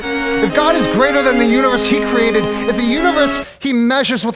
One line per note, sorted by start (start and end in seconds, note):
0.00 0.48 A#3
0.00 0.51 C#4
0.00 0.49 A#4
0.00 0.49 F#5
0.48 0.97 C4
0.48 1.00 D#4
0.48 3.44 G#4
0.48 0.98 D#5
0.99 1.48 C#4
0.99 1.48 F5
1.48 2.96 G#3
1.48 2.94 C4
1.48 2.95 D#5
2.94 3.43 C#4
2.94 3.44 C#4
2.94 3.44 E5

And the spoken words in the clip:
If God is greater than the universe He created, if the universe He measures with